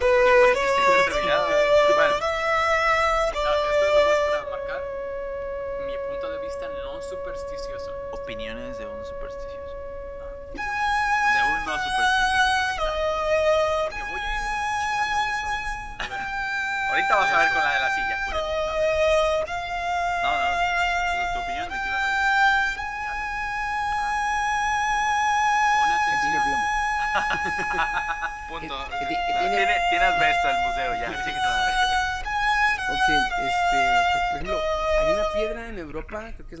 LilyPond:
\new Staff \with { instrumentName = "violin" } { \time 4/4 \tempo 4 = 54 b'8 cis''8 d''4 e''4 d''4 | cis''1~ | cis''4. gis''4 fis''4 dis''8~ | dis''8 gis''2 g''4.~ |
g''8 dis''4 f''2 g''8~ | g''8 gis''2.~ gis''8~ | gis''2 f''2 | fis''4 gis''8 fis''8 f''4 dis''4 | }